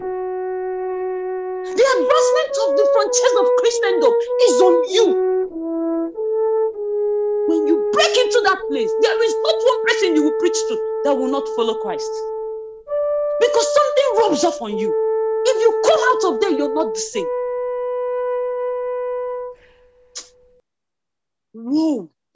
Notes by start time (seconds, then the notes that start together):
0.00 F#4
1.85 B4
2.47 C#5
3.05 B4
3.70 A#4
4.26 B4
4.86 F#4
5.50 E4
6.14 A4
6.73 G#4
8.59 A4
12.86 D5
14.69 A4
17.13 B4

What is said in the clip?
The advancement of the frontiers of Christendom is on you. When you break into that place, there is not one person you will preach to that will not follow Christ. Because something rubs off on you. If you come out of there, you're not the same. Whoa,